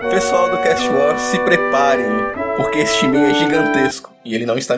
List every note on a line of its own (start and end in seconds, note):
0.00 0.77 A#3
0.00 1.55 F#4
0.00 0.79 C#5
0.00 0.78 F#5
0.77 2.33 B3
0.77 2.37 B4
0.77 2.34 D5
1.55 2.33 G4
2.35 3.11 C#4
2.35 3.12 E4
2.35 3.91 A4
2.35 3.13 E5
3.11 3.89 D4
3.11 3.50 D4
3.11 3.52 F#5
3.52 3.91 E4
3.52 3.91 G5